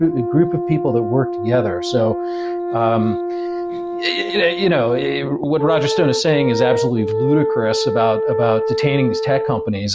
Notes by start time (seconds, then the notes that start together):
0.00 F4
5.56 A4
6.23 A#4
6.95 A4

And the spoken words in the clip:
of, a group of people that work together. So. Um, you know what Roger Stone is saying is absolutely ludicrous about about detaining these tech companies.